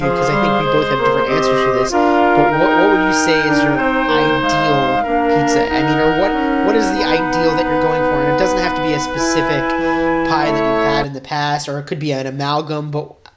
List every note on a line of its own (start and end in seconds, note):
0.00 0.30 F3
0.00 1.26 G#4
0.00 1.92 C5
0.00 0.63 F5
0.31 0.62 G3
0.63 0.95 G#3
0.63 1.26 C5
0.97 1.26 A#3
1.26 1.89 C4
1.26 1.89 G4
1.26 1.89 D#5
1.89 2.50 D4
1.89 2.52 F4
1.89 3.77 A#4
1.89 2.51 F5
2.50 3.44 D#4
2.50 5.05 D#4
2.50 4.41 G5
3.47 3.78 D4
3.77 4.06 C4
3.77 5.03 C5
4.06 4.38 A#3
4.41 5.05 G#3
4.41 5.68 F5
5.03 5.69 A#3
5.03 5.66 D4
5.03 6.92 A#4
5.66 9.13 D#4
5.66 6.32 D#4
5.66 9.14 F#5
6.32 6.94 C#4
6.94 9.15 B3
6.94 10.41 B4
9.14 11.04 E4
9.14 9.78 E4
9.14 10.40 G#5
9.78 10.41 E3
10.40 11.04 A3
10.40 11.04 C#5
10.40 11.03 E5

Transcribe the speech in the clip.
you because I think we both have different answers for this, but what what would you say is your ideal pizza? I mean, or what what is the ideal that you're going for? And it doesn't have to be a specific pie that you've had in the past or it could be an amalgam, but